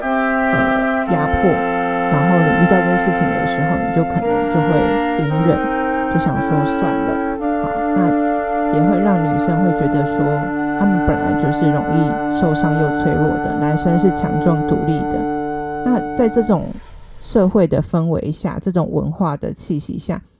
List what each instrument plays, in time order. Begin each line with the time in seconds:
0.00 bassoon C4, clarinet C4, oboe G4, flute E5
1.06 bassoon F3, oboe A4, flute F5
4.20 bassoon A#3, clarinet D4, oboe A#4
5.26 bassoon C4, clarinet D#4, flute G5
6.31 bassoon C#4, clarinet E4, oboe A4
7.37 bassoon D4, clarinet D4, flute F5
9.51 bassoon D3
10.52 flute F#5